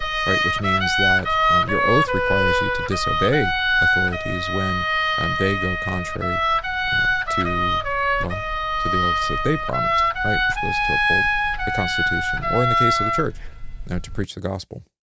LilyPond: \new Staff \with { instrumentName = "oboe" } { \time 4/4 \tempo 4 = 145 dis''4. e''8 fis''4 dis''4 | cis''4 b'2 dis''4 | fis''2 dis''2~ | dis''2. e''4 |
fis''4. e''8 dis''4 cis''4 | dis''2.~ dis''8 e''8~ | e''8 fis''4 gis''2~ gis''8 | fis''2 e''2 | }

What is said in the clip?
right? Which means that um, your oath requires you to disobey authorities when um, they go contrary um, to, well, to the oaths that they promised, right? Which was to uphold the Constitution, or in the case of the church, uh, to preach the gospel,